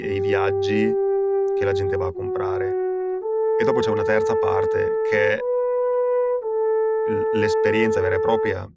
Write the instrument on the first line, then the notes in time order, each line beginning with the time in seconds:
horn
0.00 G4
2.14 F#4
3.21 A4
5.36 B4
6.42 A4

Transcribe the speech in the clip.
e i viaggi che la gente va a comprare. E dopo c'è una terza parte che è l'esperienza vera e propria,